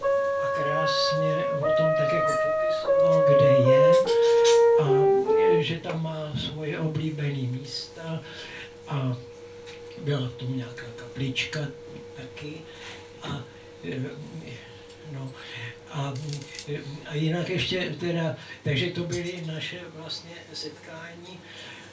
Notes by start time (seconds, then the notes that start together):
0.01 C#5
1.62 D#5
2.85 C#5
3.64 C5
4.06 A#4
4.86 G4
5.25 A4
5.65 A#4